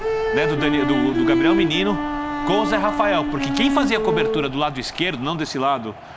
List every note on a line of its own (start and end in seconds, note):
0.00 0.56 A4
0.56 1.12 D4
1.13 1.69 E4
1.72 3.36 D4
3.36 3.91 C#4
3.91 4.47 A3